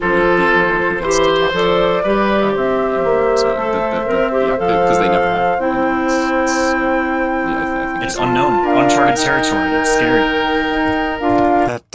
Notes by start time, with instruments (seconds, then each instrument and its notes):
0.00 bassoon F3, clarinet F4, oboe A4, flute C5
1.01 bassoon E3, clarinet G4, oboe C5
1.52 bassoon F3, clarinet A4, flute D5
2.03 bassoon G3, clarinet G4, oboe B4
2.52 bassoon C4, oboe C5, flute E5
3.04 bassoon A#3
3.56 bassoon A3, clarinet A4
4.05 bassoon C4, clarinet A#4
4.31 clarinet G4
4.57 bassoon F3, clarinet A4, flute F5
5.58 bassoon C4, clarinet E4, flute G5
8.12 clarinet F4, bassoon F4, flute A5
8.62 bassoon D4, oboe A#4, flute F5
9.13 clarinet D#4, bassoon D#4, flute G5
9.69 bassoon D#3
10.69 bassoon D#4
11.19 bassoon D4, clarinet F4, flute F5